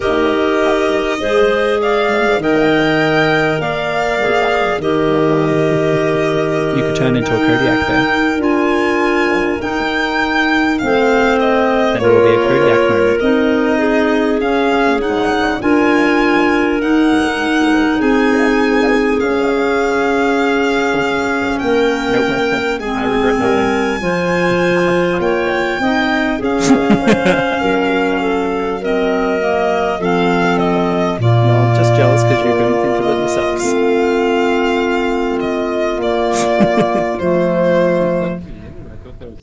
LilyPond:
<<
  \new Staff \with { instrumentName = "violin" } { \time 4/4 \tempo 4 = 50 dis''4. f''8 g''4 f''4 | dis''2 g''4 gis''4 | g''4 f''8 dis''8 cis''4 dis''4 | f''8 fis''8 gis''4 fis''4 gis''4 |
f''2 g''4 gis''4~ | gis''4 g''4 f''2 | dis''4 f''8 dis''8 d''4. dis''8 | f''4. dis''8 d''4 c''4 | }
  \new Staff \with { instrumentName = "clarinet" } { \time 4/4 ais'4 c''8 d''8 dis''4 d''4 | ais'1~ | ais'4 c''4 ais'4. gis'8~ | gis'4 ais'2 gis'4~ |
gis'2 ais'4 gis'8 ais'8 | c''4 cis''8 dis''8 gis'8 c''8 ais'8 a'8 | ais'4 a'4 f'2~ | f'1 | }
  \new Staff \with { instrumentName = "clarinet" } { \time 4/4 g'4 gis'4 ais'4. gis'8 | g'2 dis'4 f'4 | dis'4 c'4 f'4 dis'4 | cis'8 dis'8 f'4 dis'2 |
cis'2. c'4 | f'4. dis'8 cis'2 | c'8 ais8 c'4 ais2 | c'2 ais4 a4 | }
  \new Staff \with { instrumentName = "tuba" } { \time 4/4 dis'4 gis4 dis4 ais4 | dis2 dis'4 d'4 | dis'4 a4 ais4 c'4 | cis'4 d'4 dis'4 c'4 |
cis'2 ais4 gis8 g8 | f4 ais8 c'8 cis'4 fis4~ | fis4 f4 ais,4 ais4 | a2 ais4 f4 | }
>>